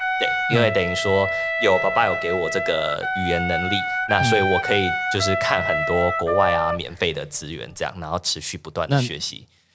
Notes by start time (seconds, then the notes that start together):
0.00 F#5
0.54 E5
3.01 F#5
4.09 G5
4.63 F#5
5.18 E5
6.26 D5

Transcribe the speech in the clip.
对，因为等于说有爸爸有给我这个语言能力，那所以我可以就是看很多国外啊免费的资源，这样然后持续不断的学习